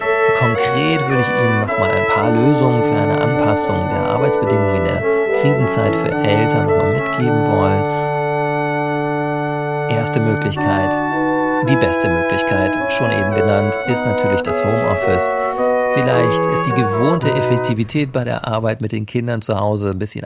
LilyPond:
<<
  \new Staff \with { instrumentName = "trumpet" } { \time 4/4 \tempo 4 = 108 e''4 fis''4 d''4 e''4 | fis''1 | e''2. fis''4 | e''4 fis''2.~ |
fis''2. a''4~ | a''4 gis''2. | fis''2 e''2 | dis''4 cis''2 b'4 | }
  \new Staff \with { instrumentName = "horn" } { \time 4/4 cis''2 b'4 a'4~ | a'2. b'4~ | b'4 a'2.~ | a'1~ |
a'2. d''4 | b'2. cis''4~ | cis''4 b'4 cis''2 | b'2 ais'4 fis'4 | }
  \new Staff \with { instrumentName = "trombone" } { \time 4/4 a'4 fis'2 e'4 | d'1~ | d'4 cis'8 b8 cis'4 d'4~ | d'8 cis'8 d'2.~ |
d'2. fis'4~ | fis'4 e'2.~ | e'4 dis'4 gis'4 fis'4~ | fis'4 gis'4 fis'8 e'8 dis'4 | }
  \new Staff \with { instrumentName = "tuba" } { \time 4/4 a4 ais4 b4 cis'4 | d'4 d4 d'8 cis'8 b8 a8 | g4 a8 g8 fis8 e8 d4 | a4 d2.~ |
d2. d'4 | dis'4 e'4. dis'8 cis'8 b8 | a4 b2 ais4 | b4 e4 fis4 b,4 | }
>>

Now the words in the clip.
Konkret würde ich Ihnen nochmal ein paar Lösungen für eine Anpassung der Arbeitsbedingungen in der Krisenzeit für Eltern nochmal mitgeben wollen. Erste Möglichkeit, die beste Möglichkeit, schon eben genannt, ist natürlich das Homeoffice. Vielleicht ist die gewohnte Effektivität bei der Arbeit mit den Kindern zu Hause ein bisschen